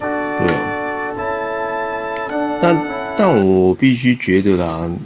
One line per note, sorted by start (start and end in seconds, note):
0.00 1.15 D4
0.00 1.17 F#4
0.00 3.42 A4
0.00 1.14 D5
1.16 2.30 C#4
1.16 2.29 E4
1.16 2.29 A5
2.29 2.87 D4
2.29 3.42 F#5
2.87 3.42 C#4
2.87 3.42 E4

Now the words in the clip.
对哦，但但我必须觉得啦，